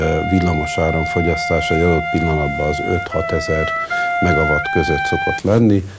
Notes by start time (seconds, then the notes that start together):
0.00 F5
3.10 E5
3.89 F5
4.63 G5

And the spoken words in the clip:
villamos áramfogyasztás egy adott pillanatban az 5-6 ezer megawatt között szokott lenni.